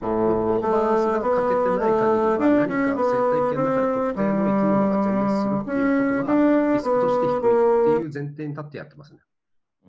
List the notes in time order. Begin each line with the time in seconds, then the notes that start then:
0.01 A2
0.61 A3
1.21 B3
1.79 A3
2.38 D4
2.67 C#4
2.95 B3
3.55 C4
4.15 G3
5.66 C#4
6.25 D4
6.82 B3
7.41 A#3